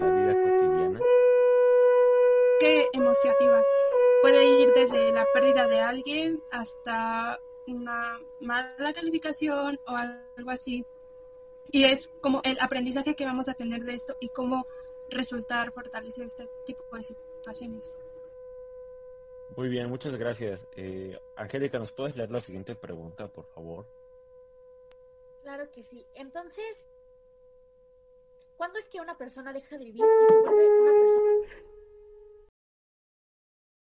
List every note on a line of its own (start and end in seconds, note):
0.00 0.97 F#4
0.99 2.95 B4
2.95 3.92 C#5
3.92 4.90 B4
4.90 5.89 C#5
5.91 29.99 B4
29.99 30.47 A4
30.47 31.46 G#4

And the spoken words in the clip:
la vida cotidiana? ¿Qué emocionativas? Puede ir desde la pérdida de alguien hasta una mala calificación o algo así. Y es como el aprendizaje que vamos a tener de esto y cómo resultar fortalecido este tipo de situaciones. Muy bien, muchas gracias. Eh, Angélica, ¿nos puedes leer la siguiente pregunta, por favor? Claro que sí. Entonces, ¿cuándo es que una persona deja de vivir y se vuelve una persona